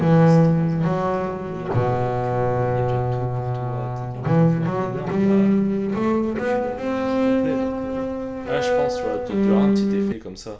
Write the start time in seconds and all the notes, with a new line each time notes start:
0.00 E3
0.84 F#3
1.73 B2
4.25 E3
4.66 F#3
5.10 G3
5.95 A3
6.38 B3
6.77 C4
8.45 B3
9.29 G3